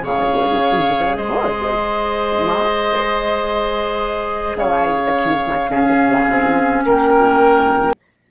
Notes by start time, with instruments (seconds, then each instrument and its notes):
0.00 bassoon C#3, clarinet G#4, oboe C#5
0.06 flute F5
1.17 bassoon G#3, oboe C5, flute D#5
4.55 bassoon C#3, oboe C#5, flute F5
5.69 bassoon C#4, clarinet C#4, oboe G#4
6.29 bassoon C4
6.84 bassoon A#3, oboe A#4, flute G5